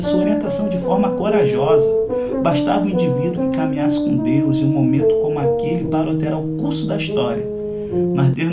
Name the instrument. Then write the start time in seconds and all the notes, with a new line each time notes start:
tuba
0.03 D4
0.43 C#4
0.82 B3
1.27 G#3
1.66 A3
2.08 B3
2.31 C4
2.48 D4
2.93 B3
3.36 C4
3.76 D4
4.17 D#4
4.99 A3
5.41 A#3
5.84 D#3
7.07 G#3
7.91 F3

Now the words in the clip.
a sua orientação de forma corajosa. Bastava um indivíduo que caminhasse com Deus em um momento como aquele para alterar o curso da história. Mas Deus